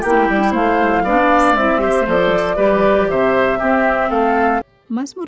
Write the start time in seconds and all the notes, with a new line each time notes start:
0.00 A#3 E4 G4 G5
0.29 G3
0.51 A3 C5 F5
1.03 B3 D4 D5
1.55 C4 E4 E5
1.78 G4 C5
2.06 F3 A4 D5
2.56 G3 G4 B4
3.10 C3 C5 E5
3.58 C4 G4
4.09 A3 A4 F5